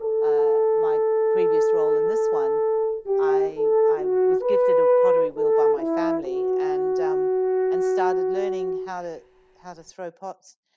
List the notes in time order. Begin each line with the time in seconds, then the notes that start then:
0.00 A4
3.05 G4
3.55 A4
3.97 F#4
4.40 B4
5.35 A4
5.78 E4
6.23 F#4